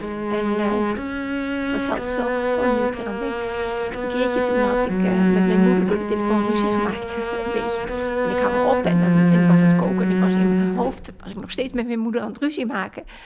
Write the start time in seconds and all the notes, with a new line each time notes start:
0.00 G#3
0.96 C#4
1.97 B3
2.93 A#3
3.94 B3
4.89 F#3
5.93 G#3
6.89 A#3
7.88 B3
8.84 F3
9.85 F#3